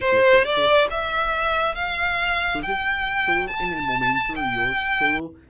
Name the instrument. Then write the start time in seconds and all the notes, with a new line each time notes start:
violin
0.00 C5
0.44 D5
0.90 E5
1.74 F5
2.62 G5
3.47 A5
4.35 G5